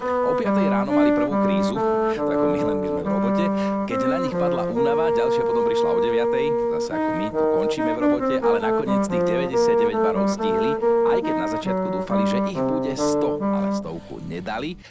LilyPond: \new Staff \with { instrumentName = "bassoon" } { \time 4/4 \tempo 4 = 139 b4 g4 d'4 g4 | a4 d2 g4~ | g4 c'4 f4 ais4~ | ais1 |
dis'4 dis4 dis'8 d'8 c'8 ais8 | a8 g8 f4 ais4 a8 g8 | a4 ais4 dis'4 fis4 | g4 c4 d4 g4 | }